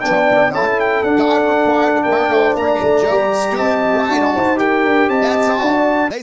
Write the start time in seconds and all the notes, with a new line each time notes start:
0.00 B3 D4 D5 G5
0.50 C#4 E4 A4 A5
0.79 G5
1.03 D4 F#5
2.03 A#3 A#4 G5
2.29 A3 C5
2.55 A#3 D5 A#5
2.82 A3
3.09 G3 G4
3.57 C4 D#5 A5
4.08 D4 F#4 D5
4.34 D#4 C5
4.56 G4 A#4 G5
4.85 D4
5.08 C4 D#5 A5
5.58 D4 F#4 D5